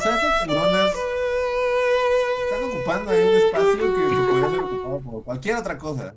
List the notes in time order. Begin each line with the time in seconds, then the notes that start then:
0.00 E5
0.48 D5
0.94 B4
3.07 A4
3.55 G4
3.80 F#4